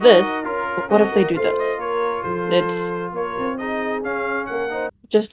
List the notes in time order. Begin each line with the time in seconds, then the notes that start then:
0.00 D#4 F#4 A#4 D#5
0.44 C#4 F4 A#4
0.88 C4 F#4 A4 D#5
1.10 A#3 A#4
1.34 A3 F4 C5 F5
1.58 D#5
1.77 A#3 A#4 C#5
2.22 F3 A4 C5
3.12 A#3 A#4 C#5
3.38 C4
3.57 D#4 G#4 D#5
4.02 C#4 F5
4.46 A#3 A#4 F#5
4.69 D#4 C5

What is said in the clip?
this but what if they do this it's just